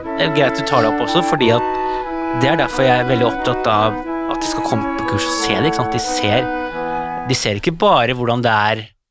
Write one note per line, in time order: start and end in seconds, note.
0.00 0.69 C#4
0.00 0.67 E4
0.00 1.38 A4
0.00 0.69 E5
0.69 1.04 D4
0.69 1.36 D4
0.69 1.02 F#5
1.04 1.37 E4
1.04 1.37 G5
1.36 2.03 D#4
1.36 2.04 F#4
1.36 4.68 B4
1.36 2.02 A5
2.02 2.70 E4
2.02 2.69 E4
2.02 2.69 G#5
2.69 3.03 B3
2.69 3.02 D#4
2.69 4.04 F#5
3.02 3.36 C#4
3.02 3.36 E4
3.36 3.68 D#4
3.36 3.69 F#4
3.68 4.02 B3
3.68 4.02 D#4
4.02 6.02 E4
4.02 4.38 E4
4.02 5.37 G#5
4.39 4.67 D#4
4.67 5.00 C#4
4.67 6.01 C#5
5.02 5.36 B3
5.36 6.02 A3
5.36 6.68 F#5
6.02 6.70 B3
6.02 6.69 D#4
6.02 7.36 B4
6.68 7.37 E3
6.68 7.38 B3
6.68 7.35 G#5